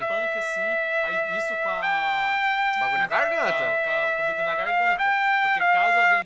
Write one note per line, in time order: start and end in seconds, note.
0.00 1.82 E5
1.82 3.07 G5
3.10 4.65 E5
4.65 4.97 F5
4.98 5.60 G5
5.60 6.22 F5